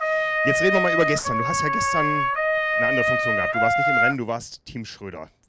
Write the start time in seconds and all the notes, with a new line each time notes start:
0.00 D#5
1.24 C#5
2.35 D#5
3.53 F5